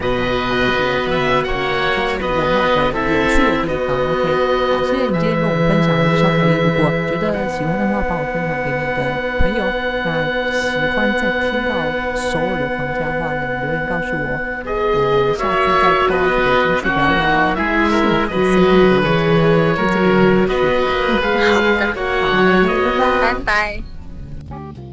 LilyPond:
<<
  \new Staff \with { instrumentName = "oboe" } { \time 4/4 \tempo 4 = 82 dis''4. e''8 fis''4 dis''4 | e''4 dis''2 e''4~ | e''2 fis''2~ | fis''1~ |
fis''1 | dis''4 e''4 dis''4 fis''4 | e''4 dis''4 cis''2 | dis''4 f''4 fis''4 dis''4 | }
  \new Staff \with { instrumentName = "oboe" } { \time 4/4 b'2 cis''4 b'4 | a'4 b'2.~ | b'1~ | b'1~ |
b'1~ | b'4 cis''4 b'4 fis'4 | gis'8 ais'8 b'2 ais'4 | b'2 cis''4. b'8 | }
  \new Staff \with { instrumentName = "viola" } { \time 4/4 fis'1 | e'4 fis'2 gis'4~ | gis'2 dis'2~ | dis'1~ |
dis'1 | gis'4 fis'2 cis'8 dis'8 | e'4 fis'4 gis'4 fis'4~ | fis'4 gis'4 fis'2 | }
  \new Staff \with { instrumentName = "cello" } { \time 4/4 b,4 b4 ais4 b4 | c'4 b2 e4~ | e2 b2~ | b1~ |
b1~ | b4 ais4 b4 ais4 | gis4 fis4 e4 fis4 | b8 ais8 gis4 ais8 fis8 b4 | }
>>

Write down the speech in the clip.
哇，好特别哦，跟台湾不一样，这就是文化交流有趣的地方。OK，好，谢谢你今天跟我们分享，我是肖凯丽。如果觉得喜欢的话，帮我分享给你的朋友。那喜欢再听到首尔的房价的话，那你留言告诉我，我们下次再 call out 去北京去聊聊限制生育的问题好了。我觉得这个也很有趣。好的， 好，OK，拜拜，拜拜。Bye.